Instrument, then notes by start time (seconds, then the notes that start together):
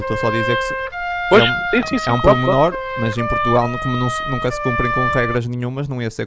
oboe
0.00 C5
0.91 F5
1.81 D#5
2.70 C5
3.16 D5
3.60 D#5
4.49 D5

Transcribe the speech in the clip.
Estou só a dizer que, pois, é um, sim, sim, sim, é um claro, claro. pormenor, mas em Portugal, como não nunca se cumprem com regras nenhumas, não ia ser